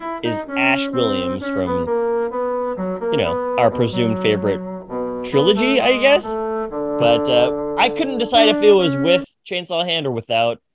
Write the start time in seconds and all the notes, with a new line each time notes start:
0.00 E4
0.23 D#4
0.47 C#4
0.92 C4
1.40 C#4
1.65 B3
1.85 A#3
2.30 B3
2.77 F#3
2.99 A#3
3.23 B3
3.69 B2
3.91 F#3
4.88 B2
5.31 B3
5.55 A3
5.77 G#3
6.22 A3
6.69 D3
8.32 D4
8.77 C#4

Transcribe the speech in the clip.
is Ash Williams from, you know, our presumed favorite trilogy, I guess. But uh, I couldn't decide if it was with Chainsaw Hand or without.